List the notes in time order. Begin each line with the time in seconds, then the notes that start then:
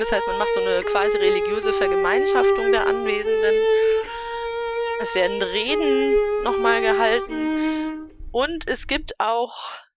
0.00 A#4
0.82 G#4
1.62 G4
3.23 A4
4.05 A#4
5.66 G#4
6.47 G4
7.28 D#4